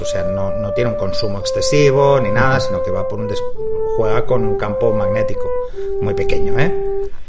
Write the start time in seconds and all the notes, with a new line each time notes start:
0.00 D5
1.40 C5
3.17 B4
3.55 A4
4.26 G4
4.62 C5
5.32 B4
5.73 G4